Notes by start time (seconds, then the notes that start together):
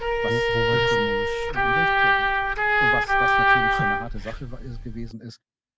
0.00 A#4
1.54 G4
2.56 G#4
3.07 G4